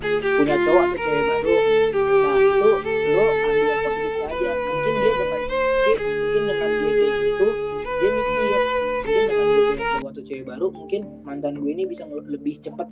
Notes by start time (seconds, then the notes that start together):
0.02 G#4
0.22 G4
0.47 F4
0.96 A#4
1.45 A4
1.92 G4
2.84 A4
4.29 B4
5.48 C5
5.97 G#4
7.84 B4
9.06 A4
9.29 G#4
9.77 A#4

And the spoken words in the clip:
punya cowok atau cewek baru nah itu lo ambil positifnya aja mungkin dia dengan oke mungkin dengan dia kayak gitu dia mikir mungkin dengan gue punya cowok atau cewek baru mungkin mantan gue ini bisa lebih cepat